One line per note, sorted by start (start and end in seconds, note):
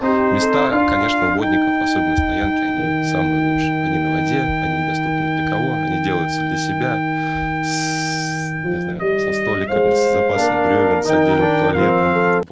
0.00 0.69 C4
0.00 0.71 D#4
0.00 0.38 G4
0.00 0.71 C5
0.38 0.72 A4
0.71 1.39 D4
0.71 1.38 F4
0.71 9.68 A#4
0.71 1.40 F5
1.38 10.34 D#4
1.38 2.77 D#4
1.38 8.99 G5
2.78 8.63 D#3
8.63 8.97 F3
8.99 9.69 G3
8.99 9.67 D#5
9.67 10.37 G#3
9.67 10.34 C5
9.67 11.04 F5
10.34 11.05 A#3
10.34 11.04 D4
10.34 12.06 A#4
11.04 11.74 D#3
11.04 11.38 D#4
11.04 11.73 G5
11.40 11.75 D4
11.73 12.43 F3
11.73 12.43 C4
11.73 12.42 F5
12.12 12.43 A4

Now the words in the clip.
Места, конечно, у водников, особенно стоянки, они самые лучшие. Они на воде, они недоступны для кого, они делаются для себя, с, не знаю, там, со столиками, с запасом бревен, с отдельным туалетом, в